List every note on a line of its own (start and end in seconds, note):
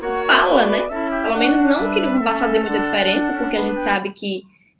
0.00 0.44 A#3
0.00 0.89 F#4
0.00 0.44 C#5
0.00 0.24 F#5
0.27 0.44 E5
0.44 0.89 B3
0.44 0.88 B4
0.44 0.88 D5
0.88 1.32 C#4
0.88 1.32 E4
0.88 1.10 A4
0.88 1.32 E5
1.10 1.32 G4
1.32 2.20 D4
1.32 1.76 D4
1.32 1.77 F#4
1.32 1.75 F#5
1.75 2.21 G3
1.75 2.20 B4
1.75 2.63 E5
2.20 2.65 A3
2.20 2.67 C#4
2.20 3.52 A4
2.63 3.10 D3
2.63 3.96 D4
2.63 3.73 F#5
3.10 3.32 D4
3.32 3.54 C#4
3.54 3.96 B3
3.54 3.96 B4
3.75 3.96 G5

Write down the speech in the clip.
fala, né? Pelo menos não que não vá fazer muita diferença, porque a gente sabe que